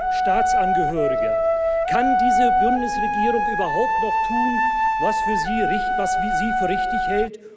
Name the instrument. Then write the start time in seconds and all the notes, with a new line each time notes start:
flute
0.00 F#5
0.94 E5
1.84 F#5
2.75 G#5
3.64 A5
5.44 F#5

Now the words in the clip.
Staatsangehöriger, kann diese Bundesregierung überhaupt noch tun, was, für sie, was sie für richtig hält,